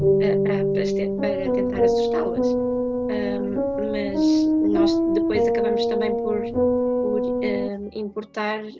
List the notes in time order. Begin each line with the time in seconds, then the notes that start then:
0.00 G3
1.18 C#4
1.45 B3
1.76 A#3
2.35 B3
3.55 C#4
4.13 D#4
4.74 E4
5.34 A#3
6.54 B3